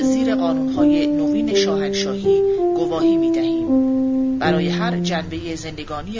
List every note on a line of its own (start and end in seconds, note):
0.00 0.74 C4
0.76 1.49 D4
1.49 2.23 G3
2.23 2.58 G4
2.58 2.95 F4
2.99 3.66 E4
3.66 4.40 C4
4.43 5.18 F3